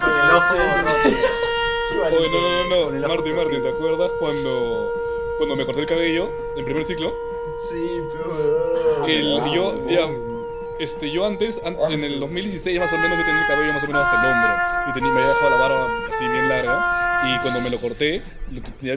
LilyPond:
\new Staff \with { instrumentName = "oboe" } { \time 4/4 \tempo 4 = 108 f'4 g'8 a'8 ais'2 | c''4 ais'2.~ | ais'1~ | ais'1~ |
ais'1~ | ais'2. gis'4~ | gis'4 f'2 ais'4~ | ais'4 a'4 f'2 | }